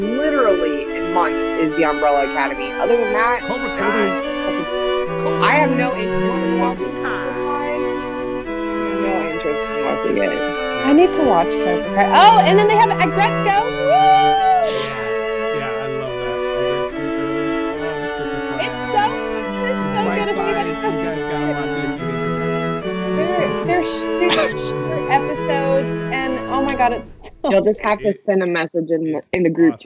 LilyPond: <<
  \new Staff \with { instrumentName = "violin" } { \time 4/4 \tempo 4 = 71 d''4 e''4 fis''4 g''4 | fis''8 e''8 d''4 cis''2 | b'2 e''2 | fis''4 d''2 e''4 |
fis''4 e''2 d''4 | e''4 fis''2 e''4~ | e''4 fis''4 e''4 d''4 | cis''4 b'2 cis''4 | }
  \new Staff \with { instrumentName = "violin" } { \time 4/4 a'2. b'4 | cis''4. b'4. ais'4 | fis'2 b'4 cis''4 | d''4 g'8 a'8 b'4. cis''8 |
d''4 cis''2 b'4 | a'2 b'2 | a'2 gis'4 fis'4 | e'4 fis'4 e'2 | }
  \new Staff \with { instrumentName = "viola" } { \time 4/4 fis'4 e'4 d'2 | cis'4 d'8 fis'8 g'8 cis'8 fis'8 e'8 | d'2 e'4 a'4~ | a'4 d'4 g'2 |
a'2. fis'4 | e'4 d'2. | cis'4 d'8 cis'8 b4 a4~ | a2 gis4 e4 | }
  \new Staff \with { instrumentName = "cello" } { \time 4/4 d'4 cis'4 d'8 cis'8 b4 | ais4 b4 e4 fis4 | b,2 gis4 a4 | d'8 c'8 b8 a8 g8 f8 e4 |
d4 a2 b4 | cis'4 d'8 cis'8 b8 a8 g4 | a4 d4 e4 fis8 gis8 | a4 d4 e4 a,4 | }
>>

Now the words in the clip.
literally in months is the umbrella academy other than that Cobra Kai. everything's been fucking Cobra. i have no interest in watching Cobra Kai. Kai. yeah. no interest in watching it yeah. I need to watch Cobra Kai. Oh, and then they have Aggretsuko. Woo! Yeah, yeah, I love that Aggretsuko. Oh, that's such a fun It's anime. so It's, it's so bite good. If anybody size. You guys gotta watch it if you hate your jobs. It's They're, so cool. they're super short episodes, and oh my god, it's so You'll just have to It- send a message in the, in the group awesome.